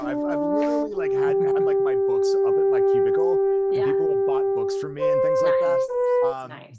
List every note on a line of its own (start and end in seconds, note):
0.00 0.91 D4
0.93 4.98 G4
4.98 5.89 C5
5.89 6.33 B4